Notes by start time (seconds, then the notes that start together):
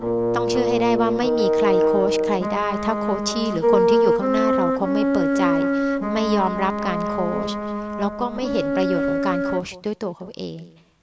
0.00 A#2
1.21 D#3
2.39 G#3
3.61 A#3
4.19 C4
4.81 C#4
6.00 G#3
8.41 C#4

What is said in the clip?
ต้องเชื่อให้ได้ว่าไม่มีใครโค้ชใครได้ ถ้าโคชชี่หรือคนที่อยู่ข้างหน้าเราเขาไม่เปิดใจไม่ยอมรับการโค้ชแล้วก็ไม่เห็นประโยชน์ของการโค้ชด้วยตัวเขาเอง